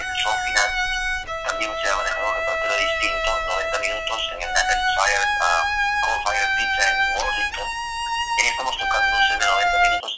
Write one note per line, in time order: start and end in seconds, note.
0.00 1.25 F#5
1.27 4.39 E5
4.42 5.03 F#5
5.03 6.25 G#5
6.25 7.19 G5
7.21 7.51 G#5
7.51 8.76 A#5
8.78 9.39 G5
9.39 10.00 F5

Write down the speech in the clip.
es el show final, también se va a manejar un repertorio distinto, 90 minutos en el Nathan Fire. Uh, Fire Pizza en Washington. Estamos tocando un set de 90 minutos